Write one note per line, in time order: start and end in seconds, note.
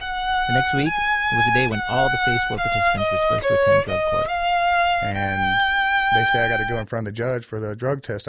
0.00 0.85 F#5
0.85 1.71 G#5
1.71 2.56 F#5
2.57 2.97 F5
2.97 3.40 D#5
3.42 3.85 C#5
3.88 4.28 D#5
4.28 5.14 F5
5.14 6.83 G5